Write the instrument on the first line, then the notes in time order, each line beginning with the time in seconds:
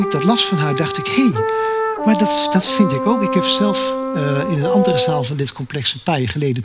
trombone
0.00 G4
1.33 A4
1.97 D4
2.65 C4
4.59 B3